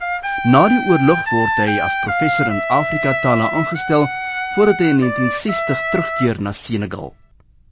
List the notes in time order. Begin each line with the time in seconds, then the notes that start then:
0.00 F5
0.22 G5
1.25 A5
1.66 G5
2.07 F5
2.49 E5
3.74 F#5
5.01 D5
5.47 E5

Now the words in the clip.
Na die oorlog word hy as professor in Afrika tale aangestel voordat hy in 1960 terugkeer na Senegal.